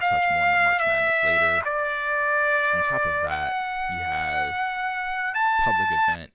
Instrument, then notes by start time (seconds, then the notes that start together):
trumpet
0.00 F5
0.79 E5
1.65 D5
3.30 F#5
5.34 A5